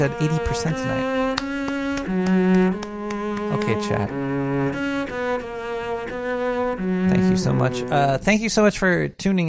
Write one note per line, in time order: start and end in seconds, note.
0.00 0.67 A#3
0.70 1.37 C4
1.37 2.05 C#4
2.07 2.72 F#3
2.72 4.07 G#3
4.09 4.73 C#3
4.73 5.07 C#4
5.10 5.40 B3
5.40 6.07 A#3
6.09 6.77 B3
6.78 7.42 F#3
7.42 8.10 B2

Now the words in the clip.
at 80% tonight. Okay, chat. Thank you so much. Uh, thank you so much for tuning